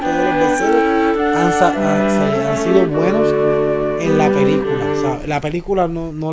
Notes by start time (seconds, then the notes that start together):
0.00 B3 D4 B4 G5
0.58 C#4 E4 A4
1.14 D4 F#5
1.73 G3 B4 E5
2.30 A3 C#4 A4
2.63 G4
2.87 D3 A3 F#4 D5
4.01 G3 B3 G4 B4
4.36 C4
4.63 D3 D4 A4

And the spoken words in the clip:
todos los bestsellers han, se, han sido buenos en la película. O sea, la película no, no,